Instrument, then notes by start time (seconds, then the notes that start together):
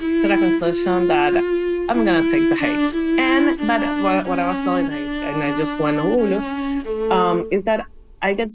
viola
0.00 E4
0.60 F4
1.94 E4
2.59 D4
2.92 E4
3.58 D4
4.25 C#4
4.90 D4
6.18 C#4
6.84 A3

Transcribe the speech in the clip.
to the conclusion that I'm gonna take the hate. And but what, what I was telling I and I just went Hulu, um, is that I get